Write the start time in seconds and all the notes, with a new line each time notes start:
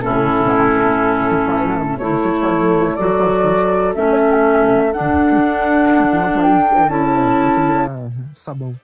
0.00 A2 C#4 E4 A4
1.97 A3 E4 A4 C#5
2.95 F#3 F#4 D5
3.94 A3 C#4 E5
4.92 D4 F#5
6.42 G5
6.88 C#4 E4 A5